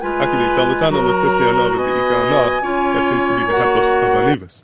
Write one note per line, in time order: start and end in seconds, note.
0.00 0.88 G#3
0.00 0.87 F4
0.00 0.89 B4
0.00 0.87 G#5
0.87 1.74 F#3
0.87 2.61 F#4
0.87 1.77 A#4
0.87 1.77 A#5
1.74 2.61 B3
1.74 2.62 D#5
1.74 3.50 G#5
2.61 3.46 C#4
2.61 3.49 F4
2.61 4.34 C#5
3.46 4.33 A#3
3.46 4.34 F#4
3.46 4.34 F#5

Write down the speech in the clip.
How can he tell the Tana letisni anav the ika That seems to be the hepach of anivas.